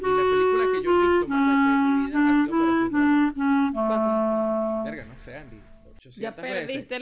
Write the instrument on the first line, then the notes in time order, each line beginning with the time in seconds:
clarinet
0.00 F#4
0.83 F4
1.25 C#4
2.09 D4
2.47 E4
2.89 D4
3.35 C#4
3.72 A3